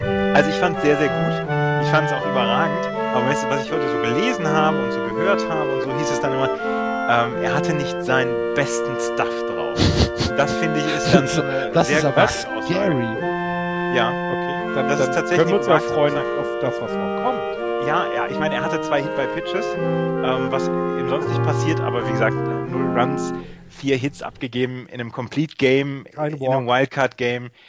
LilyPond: <<
  \new Staff \with { instrumentName = "clarinet" } { \time 4/4 \tempo 4 = 82 d''4 e''4 fis''8 g''8 e''4~ | e''4 d''2 c''4 | d''8 e''8 f''4 c''4 d''4~ | d''2 f''2 |
g''2 a''2 | f''4 d''2 dis''4 | d''4 dis''4 c''4. ais'8 | gis'4 g'2 f'4 | }
  \new Staff \with { instrumentName = "clarinet" } { \time 4/4 b'4 cis''4 d''2 | cis''4 a'4 ais'4 a'8 g'8 | f'8 g'8 a'2 ais'4~ | ais'2 c''2 |
d''4 c''2.~ | c''4 ais'2.~ | ais'2~ ais'8 gis'8 g'4 | f'2 e'4 c'4 | }
  \new Staff \with { instrumentName = "saxophone" } { \time 4/4 g'2 a'4 b'4 | a'4 f'4 e'2 | d'4 c'4 f'2~ | f'1~ |
f'4 e'4 f'2~ | f'2. g'4 | f'4 dis'4. f'8 c'4~ | c'4 cis'4 c'8 ais8 gis4 | }
  \new Staff \with { instrumentName = "double bass" } { \time 4/4 g4 fis8 e8 d4 g4 | a4 d'4 g4 a4 | ais4 a4 f4 ais4~ | ais2 a2 |
ais4 c'4 f2 | a4 ais4 gis4 g8 gis8 | ais8 gis8 g8 dis8 gis4 e4 | f4 ais,4 c4 f4 | }
>>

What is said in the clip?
Also ich fand es sehr, sehr gut. Ich fand es auch überragend. Aber weißt du, was ich heute so gelesen habe und so gehört habe und so hieß es dann immer, ähm, er hatte nicht seinen besten Stuff drauf. Und das finde ich ist dann so eine das sehr ist aber scary. Ja. Okay, dann, das dann ist tatsächlich können wir uns ja freuen auf das, was noch kommt. Ja, ja, ich meine, er hatte zwei Hit-by-Pitches, ähm, was ihm sonst nicht passiert, aber wie gesagt, null Runs, vier Hits abgegeben in einem Complete Game, in einem Wildcard Game.